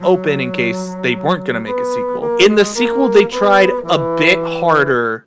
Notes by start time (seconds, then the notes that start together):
0.00 F#3
1.65 B3
2.20 A#3
2.47 G#3
2.74 A#3
3.30 B3
3.82 E3